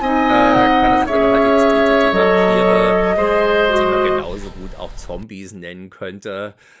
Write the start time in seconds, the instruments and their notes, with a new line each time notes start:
0.00 bassoon C4, clarinet D#4, oboe D#5, flute G#5
0.53 flute F#5
1.05 bassoon C#4, clarinet G#4, oboe C#5, flute E5
2.12 bassoon F#3, clarinet A4, flute D#5
3.16 bassoon G#3, clarinet G#4, oboe C5
3.69 clarinet F#4